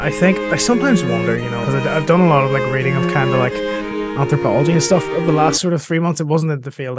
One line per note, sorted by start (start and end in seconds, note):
0.00 0.70 G#3
0.00 0.70 D#4
0.00 1.40 G#4
0.00 0.69 C5
0.69 1.40 F3
0.69 1.38 F4
0.69 1.37 C#5
1.37 2.10 G3
1.37 2.77 D#4
1.37 2.08 A#4
1.37 2.07 D#5
2.08 2.80 G#3
2.08 4.87 G#4
2.08 2.79 C5
2.79 3.14 F3
2.79 3.48 F4
2.79 3.49 C#5
3.14 3.49 G3
3.49 4.17 G#3
3.49 4.18 D#4
3.49 3.82 C5
3.82 5.56 A#4
4.17 4.87 C#3
4.17 4.88 F4
4.89 5.58 D#3
4.89 5.23 D#4
4.89 5.58 G4
5.23 5.57 C#4